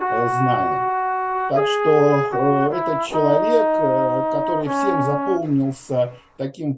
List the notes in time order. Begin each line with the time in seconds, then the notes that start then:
0.00 F#4
1.55 G#4
2.31 F#4
2.71 E4
3.13 D#4
4.65 C#4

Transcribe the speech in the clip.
знаем. Так что э, этот человек, который всем запомнился таким